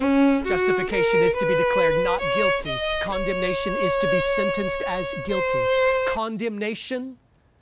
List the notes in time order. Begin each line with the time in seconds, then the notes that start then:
0.00 C#4
0.44 F#4
0.91 A#4
1.33 B4
2.18 C#5
2.65 D#5
3.11 C#5
5.28 C5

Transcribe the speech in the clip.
Justification is to be declared not guilty. Condemnation is to be sentenced as guilty. Condemnation